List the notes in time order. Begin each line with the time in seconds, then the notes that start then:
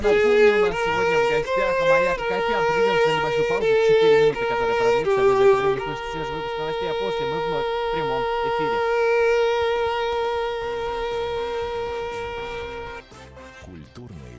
0.02 G#4
0.71 A#4
1.45 C5
2.17 A#4
3.60 A4
4.34 A#4
5.04 G4
5.78 A#4